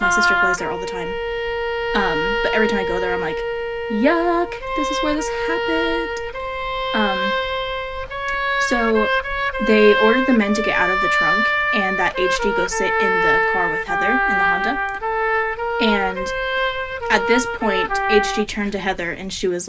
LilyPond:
\new Staff \with { instrumentName = "oboe" } { \time 4/4 \tempo 4 = 104 f'4 ais'2.~ | ais'1 | c''4 ais'2 c''4~ | c''2 cis''4. c''8 |
cis''8 c''4. d''2~ | d''4 c''8 ais'8 a'2 | g'2 a'4 ais'4 | c''4. ais'4 a'8 g'4 | }